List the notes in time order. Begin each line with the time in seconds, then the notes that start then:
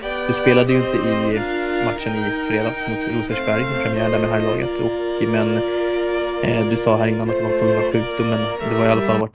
0.00 B3 G4 D5 G5
0.66 C4 C5 D#5
1.30 D4 F4 A#4 F5
1.97 D#4 G5
3.29 A3 C4 C5 F5
3.95 F4 D#5
4.61 A#3 A#4 D5
7.26 A3 C5
7.91 A#3 A#4 D5
8.58 A3 G4 E5
8.93 G3